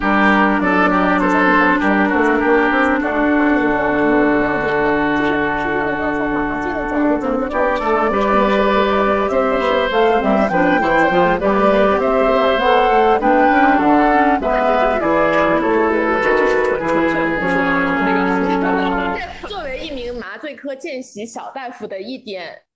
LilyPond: <<
  \new Staff \with { instrumentName = "flute" } { \time 4/4 \tempo 4 = 100 ais'4 d''4 c''4 ais'4~ | ais'4 a'2.~ | a'1~ | a'8 d''2. e''8~ |
e''8 f''8 e''8 g''4. d''4 | e''4 fis''4 g''4 fis''4 | e''4 d''4 cis''8 b'4.~ | b'4 cis''4 a'2 | }
  \new Staff \with { instrumentName = "oboe" } { \time 4/4 g'4 a'8 g'8 a'4 g'8 fis'8 | g'4 fis'2.~ | fis'1~ | fis'8 g'8 a'8 b'2 c''8~ |
c''4. b'8 c''4 b'4 | c''2 b'4 a'4 | b'4 gis'4 a'2 | gis'2. fis'8 f'8 | }
  \new Staff \with { instrumentName = "clarinet" } { \time 4/4 d'1~ | d'1~ | d'1~ | d'4. g'2~ g'8~ |
g'8 a'8 c'8 d'8 e'8 f'8 g'4~ | g'4 a'4 d'4. cis'8 | b4 e'2 fis'4 | e'4 cis'2. | }
  \new Staff \with { instrumentName = "bassoon" } { \time 4/4 g4 fis2 g8 a8 | ais8 c'8 d'4 d2~ | d2.~ d8 d'8 | c'8 b8 a8 g2 c'8 |
b8 a8 g8 f8 e8 f8 g4 | c'4 b8 a8 b8 cis'8 d'4 | gis4 e4 a4 dis4 | e4 f4 fis2 | }
>>